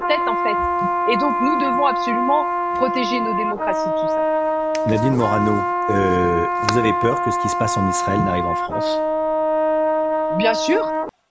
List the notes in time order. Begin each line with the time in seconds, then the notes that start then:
0.00 F4
3.58 D#4
5.19 F4
8.70 D#4